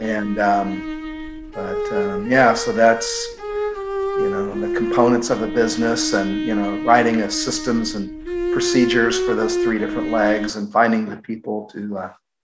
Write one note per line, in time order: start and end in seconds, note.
0.00 1.50 D#4
1.53 2.24 G#4
2.24 3.37 A#4
3.38 3.75 G#4
3.75 4.50 G4
4.53 5.28 F4
5.28 8.26 D#4
8.26 9.01 F4
9.01 9.37 F#4
9.37 9.75 F4
9.77 10.50 D#4